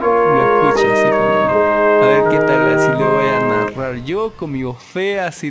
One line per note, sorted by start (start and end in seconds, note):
0.00 0.37 A#3
0.00 0.74 F4
0.00 1.49 A#4
0.00 0.75 C#5
0.37 0.74 G#3
0.74 1.48 G3
0.74 3.73 D#4
0.74 1.11 D#5
1.11 1.48 C#5
1.48 2.22 G#3
1.48 2.59 G#4
1.48 2.22 C5
2.22 2.96 D#3
2.22 2.99 A#4
2.59 2.96 G4
2.96 3.70 G#3
2.96 3.70 G#4
2.96 3.74 C5